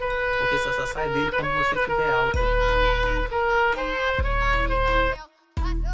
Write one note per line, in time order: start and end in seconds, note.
0.00 0.94 B4
0.96 1.31 A#4
1.32 1.42 B4
1.42 1.75 C#5
1.75 1.87 B4
1.88 2.35 A#4
2.35 3.29 B4
3.31 3.76 A#4
3.76 4.23 C5
4.23 4.69 C#5
4.69 5.15 C5